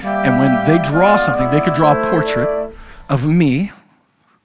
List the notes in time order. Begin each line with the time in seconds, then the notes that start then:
0.00 G3 A#3 G4 E5
0.90 G#3 B3 F4 D5
1.37 E4
1.79 A3 C5
2.24 D5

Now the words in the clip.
And when they draw something, they could draw a portrait of me,